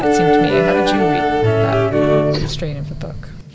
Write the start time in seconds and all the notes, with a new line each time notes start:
0.00 D4 A4 F#5
0.48 G3 B4 E5
0.73 F#5
0.85 G5
0.96 A3 A4 F#5
1.41 A2 C#4 E5
1.70 G4
1.90 D3 A3 F#4 D5